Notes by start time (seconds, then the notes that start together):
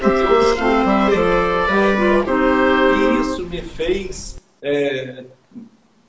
0.00 C4 G4 C5 E5
0.28 A#3
0.55 A3 C4 F5
0.84 G3 E5
1.10 F3 A4 D5
1.67 G3 G4 B4
1.97 F4
2.25 C4 D#4 G4 C5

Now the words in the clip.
eu, eu tenho que cuidar. Então, e isso me fez é,